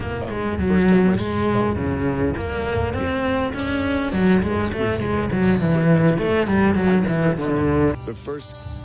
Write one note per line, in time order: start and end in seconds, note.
0.00 0.28 A#3
0.29 0.58 G#3
0.59 1.17 F#3
1.18 1.76 G#3
1.76 2.34 C#3
2.36 2.93 A#3
2.93 3.52 C4
3.53 4.12 C#4
4.12 4.41 F#3
4.42 4.71 G#3
4.72 4.99 A3
4.99 5.29 G#3
5.32 5.60 F#3
5.60 6.18 E3
6.18 6.47 A3
6.47 6.74 G3
6.74 7.04 F#3
7.07 7.37 E3
7.37 7.95 D3